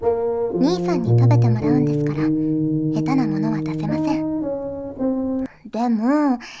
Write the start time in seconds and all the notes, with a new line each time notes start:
0.01 A#3
0.53 F3
1.05 A#2
1.60 D3
2.13 D#3
3.88 D#4
4.41 C#4
4.98 C4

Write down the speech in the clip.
兄さんに食べてもらうんですから、下手なものは出せません。でも、